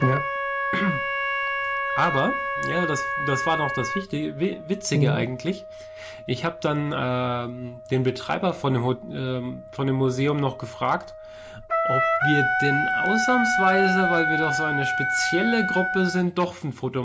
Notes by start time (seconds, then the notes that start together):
0.00 C#5
4.06 D#5
11.69 E5
12.20 F#5